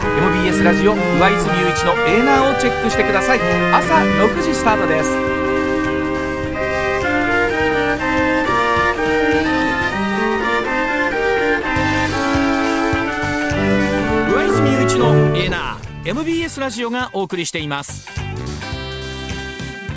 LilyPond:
<<
  \new Staff \with { instrumentName = "trumpet" } { \time 4/4 \tempo 4 = 124 b'4 dis''4 f''4 g''4 | f''4 g''4 dis''8 d''8 dis''4 | d''4 c''2.~ | c''4. dis''4 f''4 g''8~ |
g''8 a''4 ais''4 g''4 a''8~ | a''8 ais''4. a''4 g''4 | a''4 g''2 fis''4 | e''8 fis''16 g''16 fis''4 e''4 d''4 | }
  \new Staff \with { instrumentName = "viola" } { \time 4/4 gis'4 ais'4 c''8 d''8 dis''4 | d''2 c''2 | b'4 g'2.~ | g'4. c''4. ais'4~ |
ais'8 c''4 d''4 ais'4 dis''8~ | dis''4. d''8 c''4 ais'4 | c''4 a'2. | b'4 a'8 g'4 fis'4. | }
  \new Staff \with { instrumentName = "cello" } { \time 4/4 dis'2 gis'4 ais'4~ | ais'8 gis'8 g'2 gis'8 f'8 | d'8 dis'16 f'16 dis'2.~ | dis'4. g'4 f'4 dis'8 |
d'8 dis'4 f'4 dis'4. | f'8 g'4 f'8 dis'8 f'8 g'8 f'8 | dis'4 e'2 d'4~ | d'2 cis'4 a4 | }
  \new Staff \with { instrumentName = "double bass" } { \time 4/4 gis4 g4 f4 dis4 | ais4 b4 c'4 f4 | g4 c'2.~ | c'2~ c'8 d'4 dis'8~ |
dis'8 c'4 ais4 dis'8 d'8 c'8~ | c'8 g8 a8 ais8 c'8 d'8 dis'8 d'8 | c'4 cis'2 d'4 | g4 a4 a,4 d4 | }
>>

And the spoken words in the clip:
MBS ラジオ上泉雄一のエーナーをチェックしてください。朝6時スタートです。上泉雄一のエーナー MBS ラジオがお送りしています。